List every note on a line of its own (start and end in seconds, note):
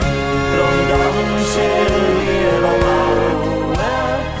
0.00 1.12 C#3
0.00 1.69 G#4
0.00 1.11 C#5
0.00 1.11 F5
1.12 2.23 G#3
1.12 2.23 C5
1.12 2.23 D#5
1.69 2.24 F#4
2.24 3.34 A#3
2.24 3.34 F4
2.24 3.34 A#4
2.24 3.34 C#5